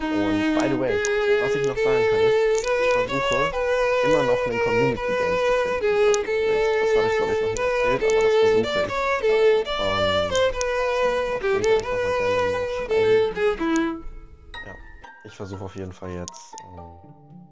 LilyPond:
\new Staff \with { instrumentName = "violin" } { \time 4/4 \tempo 4 = 137 dis'2 gis'2 | a'2 b'4 cis''4 | b'2~ b'16 ais'4 b'8.~ | b'4~ b'16 gis'4 a'4.~ a'16~ |
a'4~ a'16 b'4 a'4. d''16~ | d''16 cis''8. a'4 d''4. c''8 | b'2 g'8 a'8 b'4~ | b'4. a'4 gis'8 e'4 | }